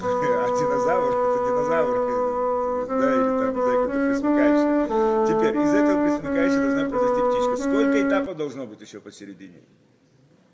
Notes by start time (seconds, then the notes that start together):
0.00 B3
2.87 C4
3.53 B3
3.86 C#4
4.21 D4
4.88 A3
5.52 D4
6.22 C#4
6.91 B3
7.57 C#4